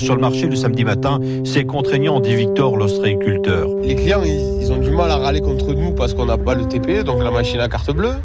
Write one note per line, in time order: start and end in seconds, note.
0.00 1.75 C3
1.77 6.47 G3
6.47 7.05 C4
7.05 7.64 B3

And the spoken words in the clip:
Sur le marché le samedi matin, c'est contraignant, dit Victor, l'ostréiculteur. Les clients, ils, ils, ont du mal à râler contre nous parce qu'on n'a pas le TP, donc la machine à carte bleue.